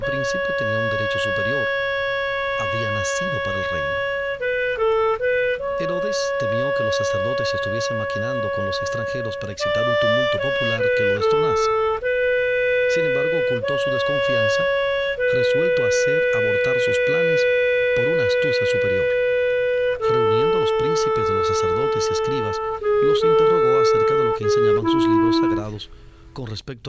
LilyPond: \new Staff \with { instrumentName = "clarinet" } { \time 4/4 \tempo 4 = 75 cis''1~ | cis''4. b'8 a'8 b'8 cis''4~ | cis''1 | d''4 cis''8 b'8 a'4 b'4~ |
b'4 cis''2 b'4~ | b'1~ | b'4 a'2.~ | a'8 gis'8 a'4. gis'8 e'4 | }